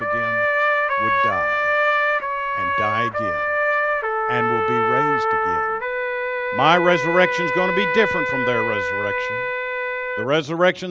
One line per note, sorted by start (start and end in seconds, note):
0.00 0.89 D5
0.89 1.30 C#5
1.30 2.20 D5
2.20 3.10 C#5
3.13 4.03 D5
4.03 5.80 A4
5.80 10.28 B4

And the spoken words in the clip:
again would die and die again and will be raised again. My resurrection is going to be different from their resurrection. The resurrection